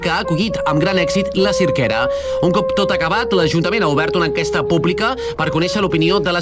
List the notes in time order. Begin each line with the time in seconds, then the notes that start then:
0.00 A#4
0.23 C5
0.47 C#5
1.36 C5
1.80 C#5
2.22 C5
3.12 A#4
3.57 G#4
5.14 A#4
5.38 C5
5.58 C#5
5.85 G#4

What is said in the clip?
que ha acollit amb gran èxit la Cirquera. Un cop tot acabat, l'Ajuntament ha obert una enquesta pública per conèixer l'opinió de la